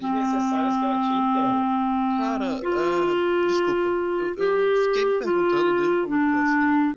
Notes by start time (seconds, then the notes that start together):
0.00 C4
2.62 F4
4.37 G4
5.23 F4
6.07 D4